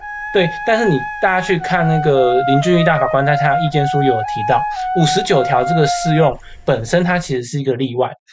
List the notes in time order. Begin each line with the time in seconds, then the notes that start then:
0.00 G#5
1.58 F#5
2.13 F5
2.61 D#5
3.16 F5
3.70 F#5
4.23 G#5
4.74 F#5
5.28 F5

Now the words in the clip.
对，但是你大家去看那个林俊义大法官在他意见书有提到，五十九条这个适用本身它其实是一个例外，